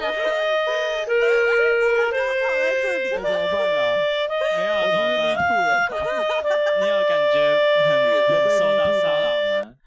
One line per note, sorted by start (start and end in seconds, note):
0.00 1.07 D#5
1.07 2.12 A#4
2.12 3.19 C5
3.23 4.29 D5
4.29 5.36 D#5
5.36 5.89 F5
5.90 6.43 D#5
6.43 9.63 D5